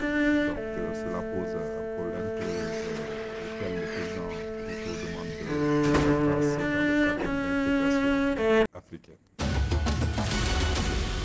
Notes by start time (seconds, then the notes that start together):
0.00 D4
0.55 A3
5.46 D3
6.59 D4
7.25 C#4
8.37 A3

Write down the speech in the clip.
Donc euh, cela pose un problème euh, auquel le président Ruto demande de, faire face dans le cadre de l'intégration africaine.